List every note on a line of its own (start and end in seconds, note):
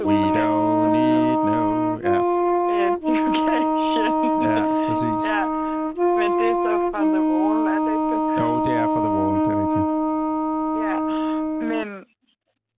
0.00 1.97 D#4
1.99 2.97 F4
2.98 5.92 D#4
5.92 6.91 F4
6.91 11.83 D#4